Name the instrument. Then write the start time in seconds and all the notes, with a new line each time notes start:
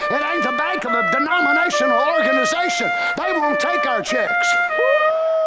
trumpet
0.00 D5
0.85 E5
1.29 F5
1.71 D5
2.12 D#5
2.54 F5
3.22 D#5
3.40 D5
4.07 D#5
4.26 F5
4.69 D#5